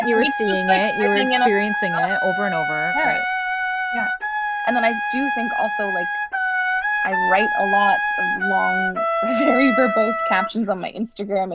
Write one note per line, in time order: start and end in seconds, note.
0.00 2.08 G#5
2.08 4.19 F#5
4.20 6.30 G#5
6.31 6.82 F#5
6.82 7.08 G#5
7.11 7.37 A5
7.37 8.39 G#5
8.39 8.92 F#5
8.95 10.53 E5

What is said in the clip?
it you were seeing like it. You were experiencing it over and over. Yeah. right. Yeah. And then i do think also like i write a lot of long very verbose captions on my instagram.